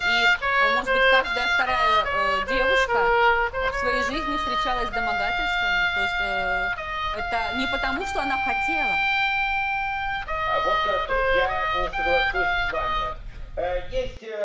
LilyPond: \new Staff \with { instrumentName = "oboe" } { \time 4/4 \tempo 4 = 146 f''4 cis''4 c''4 f''4 | dis''4 cis''4 c''4 ais'4~ | ais'8 c''8 cis''4 dis''2 | f''1~ |
f''8 dis''4 f''2 g''8~ | g''1~ | g''4 dis''2 c''4 | dis''4 g''4 f''4 dis''4 | }